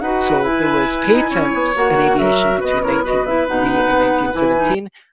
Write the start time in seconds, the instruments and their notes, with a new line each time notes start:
0.00 bassoon D#4, clarinet F#4, oboe B4, flute F#5
0.42 bassoon E4, clarinet E4, flute G#5
1.12 bassoon D#4
1.29 bassoon C#4, oboe C#5
1.53 bassoon B3
1.74 bassoon A#3, clarinet F#4, flute F#5
2.18 bassoon F#3, oboe A#4, flute E5
2.60 bassoon B3, oboe B4, flute D#5
2.82 clarinet E4, oboe A#4, flute C#5
3.03 clarinet F#4, oboe B4, flute D#5
3.25 clarinet E4, flute E5
3.46 bassoon B2, clarinet D#4, flute F#5
3.89 bassoon B3
4.32 bassoon E3, clarinet E4, flute G#5
4.56 clarinet D#4